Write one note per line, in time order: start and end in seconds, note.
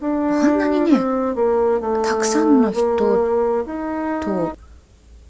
0.00 0.89 D4
0.89 1.35 C4
1.35 1.80 A#3
1.80 2.71 A3
2.74 3.64 A#3
3.65 4.55 D#4